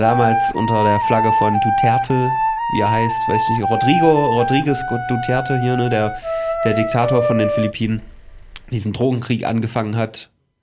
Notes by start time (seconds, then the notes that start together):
0.00 G5
0.54 A#5
1.02 A5
1.53 G5
2.08 A5
2.57 A#5
3.08 A5
3.61 G5
4.14 A5
4.38 G5
4.65 F#5
6.22 E5
6.96 D5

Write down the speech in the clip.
damals unter der Flagge von Duterte, wie er heißt, weiß ich nicht, Rodrigo, Rodriguez Duterte hier, ne, der, der Diktator von den Philippinen, diesen Drogenkrieg angefangen hat.